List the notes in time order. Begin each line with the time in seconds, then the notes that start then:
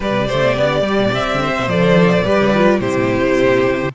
0.00 G3 G4 B4 D5
0.27 A3 C5
0.56 B3 D5
0.81 G3
1.13 C4 E5
1.42 C5
1.67 F3 A4 D5
2.23 G3 G4 B4
2.54 F4
2.79 C3 E4 G4 C5